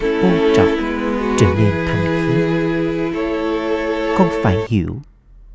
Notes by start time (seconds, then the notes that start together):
0.00 A3 C#4 E4 A4
0.78 G#3 B3 B4
1.19 F#4
1.54 E3 E4 G#4
3.12 A3 A4 C#5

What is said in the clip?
ô trọc trở nên thanh khiết. Con phải hiểu,